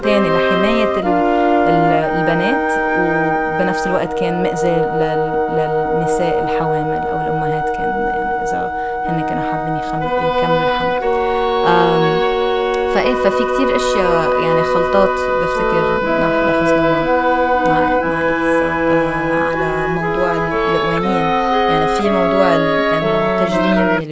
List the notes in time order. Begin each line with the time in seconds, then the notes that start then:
0.00 C4 G4 C5 D#5
1.01 D4 F4 A#4 F5
2.00 D#4 G5
4.01 D#3 F#5
9.03 D#4
10.00 B3 B4
10.99 A#3 F#4 C#5
12.99 B3 B4 D#5
15.53 A3
16.00 G#3 E4 E5
16.51 E3
16.99 B3 F#5
17.52 D#4
17.98 E3 E4 G#5
19.52 F#4
19.99 E4 G#4
20.49 A4 C#5
21.01 C4 D#5 F#5
21.50 G#4
22.02 C#4 C#5 E5
22.50 D#5
22.99 F#3 A4 E5
23.49 D#4 C5
23.75 A#4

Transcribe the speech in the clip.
تاني لحماية البنات وبنفس الوقت كان مأذي للنساء الحوامل أو الأمهات كان يعني إذا هن كانوا حابين يكملوا الحمل. فإيه ففي كتير أشياء يعني خلطات بفتكر لاحظنا مع مع مع إليسا. آه على موضوع القوانين يعني في موضوع إنه تجريم يلي